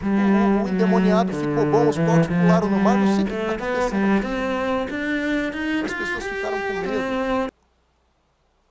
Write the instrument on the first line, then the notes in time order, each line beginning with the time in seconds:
cello
0.02 G3
0.64 F#3
1.31 D3
1.95 E3
2.28 F3
2.60 G3
3.29 A3
3.59 B3
3.91 G3
4.22 C4
4.89 D4
5.53 D#4
5.88 F4
6.20 G4
6.84 C4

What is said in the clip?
o, o, o endemoniado ficou bom, os porcos pularam no mar, não sei o que está acontecendo aqui. As pessoas ficaram com medo.